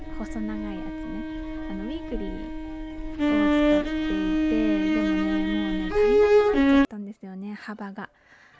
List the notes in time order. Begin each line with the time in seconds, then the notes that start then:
0.00 D#4
3.19 D4
3.84 D#4
5.90 G#4
6.53 C#4